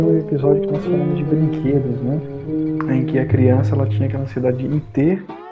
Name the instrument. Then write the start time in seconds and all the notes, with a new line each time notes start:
tuba
0.00 G#3
0.42 G3
0.84 F3
1.23 D#3
1.66 C#3
2.44 D#3
3.29 G#2